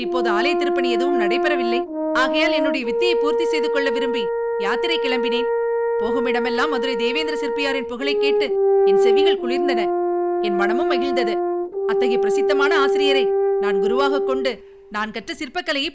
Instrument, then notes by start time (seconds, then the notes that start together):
horn
0.00 F4
1.85 D#4
2.83 A#4
7.99 G#4
8.46 G4
9.37 F4
11.72 G4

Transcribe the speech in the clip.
இப்போது ஆலய திருப்பணி எதுவும் நடைபெறவில்லை. ஆகையால் என்னுடைய வித்தையை பூர்த்தி செய்து கொள்ள விரும்பி யாத்திரை கிளம்பினேன். போகுமிடமெல்லாம் மதுரை தேவேந்திர சிற்பியாரின் புகழைக் கேட்டு என் செவிகள் குளிர்ந்தன. என் மனமும் மகிழ்ந்தது. அத்தகைய பிரசித்தமான ஆசிரியரை நான் குருவாகக் கொண்டு நான் கற்ற சிற்பக்கலையை